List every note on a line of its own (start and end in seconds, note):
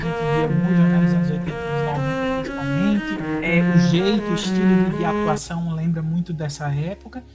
0.01 0.48 A#3
0.48 1.46 F3
1.48 1.95 A#3
1.95 2.44 C4
2.46 2.95 C#4
2.96 3.19 D#4
3.19 3.44 D#3
3.46 3.95 F3
3.96 4.18 A#3
4.18 4.42 G#3
4.44 4.90 F#3
4.90 5.38 G#3